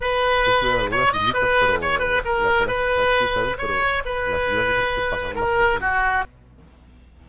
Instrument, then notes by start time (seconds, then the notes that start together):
oboe
0.00 B4
0.91 C#5
1.13 D#5
1.33 B4
1.81 C#5
1.99 B4
2.24 A#4
2.67 B4
3.58 C#5
4.05 B4
5.35 A#4
5.80 F#4